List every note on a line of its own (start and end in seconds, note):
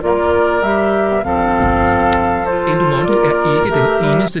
0.00 0.62 A#3
0.00 0.61 F4
0.00 1.25 A#4
0.00 0.62 D5
0.62 1.23 G3
0.62 1.23 G4
0.62 1.23 E5
1.23 3.06 F3
1.23 2.45 C4
1.23 3.08 A4
1.23 2.46 F5
2.46 3.67 F4
2.46 3.03 C5
3.03 3.67 A#3
3.03 4.28 A#4
3.03 3.64 D5
3.67 4.00 A3
3.67 4.28 G4
3.67 4.28 E5
4.00 4.28 G3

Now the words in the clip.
med. Endomondo er ikke den eneste